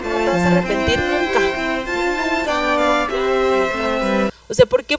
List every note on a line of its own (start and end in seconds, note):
0.00 0.32 A3
0.00 0.62 F4
0.00 2.45 C5
0.00 0.64 A5
0.32 0.62 F3
0.62 0.93 C4
0.62 0.94 E4
0.62 1.86 G5
0.94 1.24 D4
0.94 1.25 F4
1.24 1.54 E4
1.24 1.52 G4
1.52 1.86 C4
1.52 1.83 E4
1.86 2.46 F4
1.86 2.17 F4
1.86 2.47 A5
2.20 2.46 E4
2.46 3.07 B3
2.46 3.08 D4
2.46 3.09 D5
2.46 2.77 G5
2.77 3.08 F5
3.08 3.70 C4
3.08 3.69 G4
3.08 4.00 C5
3.08 4.30 E5
3.71 4.01 A3
3.71 4.30 C4
4.00 4.30 G3
4.00 4.30 B4